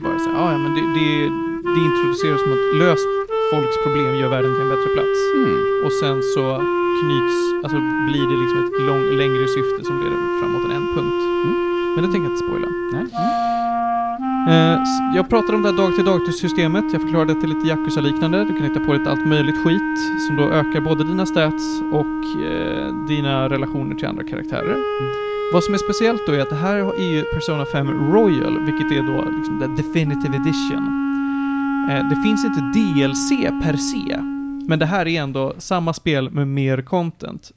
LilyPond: \new Staff \with { instrumentName = "clarinet" } { \time 4/4 \tempo 4 = 55 e'4. f'8 g'4 a'4 | g'2 f'4 dis'8 f'8 | g'4 f'2. | ais4 c'4 f'4 dis'4~ |
dis'1~ | dis'2~ dis'8 gis'4.~ | gis'8 ais'4 dis'2 cis'8~ | cis'1 | }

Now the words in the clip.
bara så här, "Ah, ja men det, det, det introduceras som att lös folks problem, gör världen till en bättre plats. Mm. Och sen så knyts, alltså blir det liksom ett lång, längre syfte som leder framåt en ändpunkt. Mm. Men det tänker jag inte spoila. Nej. Mm. Eh, jag pratade om det här dag-till-dag-systemet, jag förklarade att det är lite Yakuza-liknande, du kan hitta på lite allt möjligt skit, som då ökar både dina stats och eh, dina relationer till andra karaktärer. Mm. Vad som är speciellt då är att det här är ju Persona 5 Royal, vilket är då liksom the definitive edition. Eh, det finns inte DLC per se, men det här är ändå samma spel med mer content.